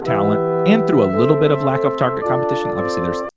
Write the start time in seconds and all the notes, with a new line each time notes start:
0.00 E3 B3 G4 E5
1.10 A3 C4 A4
2.20 D4 F4 D5
2.74 C4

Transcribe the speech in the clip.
talent and through a little bit of lack of target competition. Obviously, there's